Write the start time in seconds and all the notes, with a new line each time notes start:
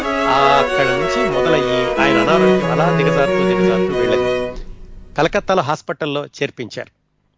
0.00 C#4 G#4 C#5 E5
0.38 B3
0.66 A#3 F#4 F#5
1.00 E5
1.31 B3 B4 D#5
1.64 A#3
1.96 G#3 E4 E5
2.27 F#3 F#4 D#5
2.60 E3 G#4 C#5
3.24 F#3 F#4 A#4
3.88 B2 B4 D#5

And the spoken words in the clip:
ఆ అక్కడ నుంచి మొదలయ్యి ఆయన అనారోగ్యం అలా దిగజారుతూ దిగజారుతూ వెళ్ళింది. కలకత్తాలో హాస్పిటల్లో చేర్పించారు.